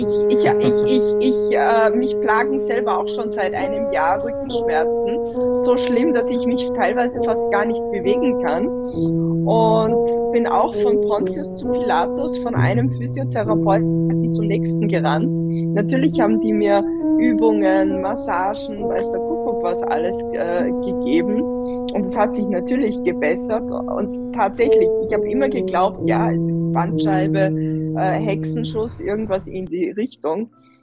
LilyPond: \new Staff \with { instrumentName = "tuba" } { \time 4/4 \tempo 4 = 67 gis1 | cis'4 ais4 b2 | ais4 b4 e4 ais4 | gis8 fis8 b4 b,4 e4~ |
e2 e'4 dis'4 | cis'4 ais2 b4~ | b2.~ b8 a8 | gis8 fis8 e4 dis2 | }